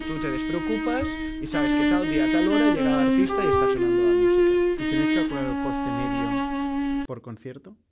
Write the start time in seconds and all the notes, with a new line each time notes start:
0.00 D#4
1.52 D4
2.02 D#4
2.50 D4
2.75 C4
3.28 G4
3.77 F4
4.78 D#4
5.29 C#4